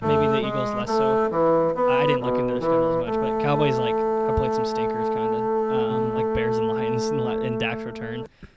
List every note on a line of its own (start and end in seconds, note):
0.02 0.41 A3
0.41 0.85 G#3
0.86 1.30 A3
1.30 1.74 E3
1.75 2.18 B3
2.20 2.59 B2
2.59 3.03 E3
3.05 8.26 A3